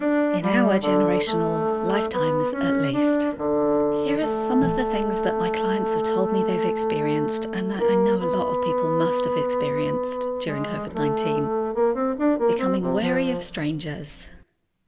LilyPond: \new Staff \with { instrumentName = "bassoon" } { \time 4/4 \tempo 4 = 143 d'4 g4 d4 a4~ | a4 b4 cis'4 d'4 | d2 a2~ | a1~ |
a2~ a8 ais4 b8~ | b1~ | b4 gis4 a2 | ais8 c'8 d'8 ais8 c'8 c8 f4 | }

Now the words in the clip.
In our generational lifetimes, at least. Here are some of the things that my clients have told me they've experienced, and that I know a lot of people must have experienced during COVID 19. Becoming wary of strangers,